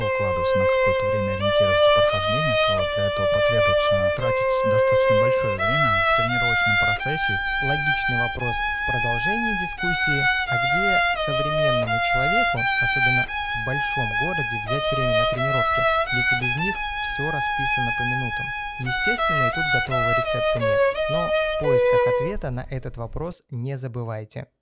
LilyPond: \new Staff \with { instrumentName = "violin" } { \time 4/4 \tempo 4 = 86 c''2 d''4 dis''4 | d''2 c''2 | e''4 f''4 g''2 | gis''2 fis''4 f''4 |
dis''4 f''4 g''4 gis''4~ | gis''4 dis''4 e''4 fis''8 gis''16 a''16 | gis''2. fis''8 e''8 | fis''8 e''8 dis''8 cis''8 dis''4 b'4 | }